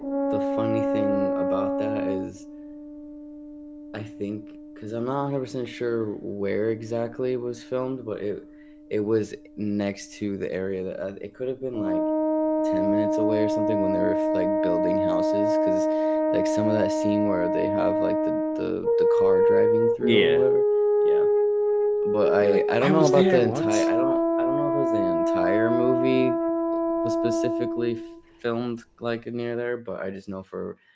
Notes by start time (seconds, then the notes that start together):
0.00 C#4
2.33 D4
11.73 D#4
18.83 A#4
19.99 G#4
22.93 F#4
23.51 E4